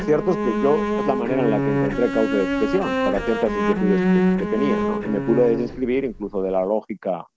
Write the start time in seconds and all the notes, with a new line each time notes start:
0.00 G#3
1.28 C#3
1.92 C#4
2.82 C4
3.18 A#3
3.46 G#3
3.76 F#3
4.40 G#3
5.04 C#3